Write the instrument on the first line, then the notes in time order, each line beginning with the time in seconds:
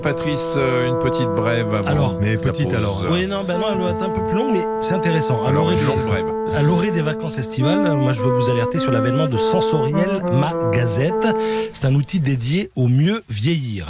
bassoon
0.00 E3
3.51 A3
7.58 D4
8.15 B3
8.73 C4
9.32 A3
9.91 G3
10.20 F3
10.47 E3
11.07 A3